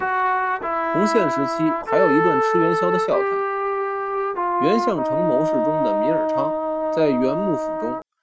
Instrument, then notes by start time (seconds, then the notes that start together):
trombone
0.00 F#4
0.62 E4
1.86 A4
3.11 G4
4.35 F4
4.95 D#4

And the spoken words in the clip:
洪宪时期还有一段吃元宵的笑谈。袁相城谋士中的闵尔昌，在元幕府中